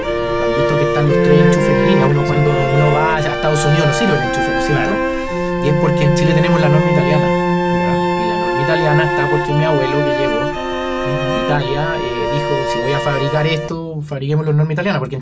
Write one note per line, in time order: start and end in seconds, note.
0.00 1.05 A#2
0.00 4.22 F4
0.00 1.06 A#4
0.00 1.07 D5
1.06 1.57 F3
1.06 1.56 A4
1.06 2.12 C5
1.56 2.10 G3
1.56 2.09 A#4
2.12 3.18 A3
2.12 3.17 C5
2.12 3.17 F5
3.17 4.22 A#3
3.17 4.21 D5
3.17 5.26 G5
4.21 5.28 C4
4.21 5.28 E4
4.21 9.48 C5
5.26 8.44 F3
5.26 13.69 F4
5.26 11.58 A5
8.44 9.48 F4
9.48 10.54 D4
9.48 10.52 D5
10.52 11.59 C4
10.52 11.58 D#5
11.60 13.69 A#3
11.60 13.69 D5
11.60 13.69 A#5